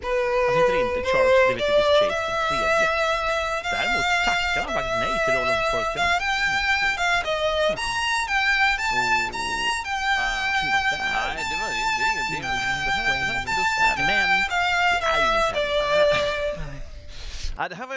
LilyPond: \new Staff \with { instrumentName = "violin" } { \time 4/4 \tempo 4 = 116 b'2 c''4 d''4 | e''2. f''4~ | f''4 e''2~ e''8 f''8 | g''4. f''8 dis''4 ais''4 |
g''4 a''4 ais''4 g''4~ | g''2 a''2 | g''2 a''4 g''4 | f''4 e''4 d''2 | }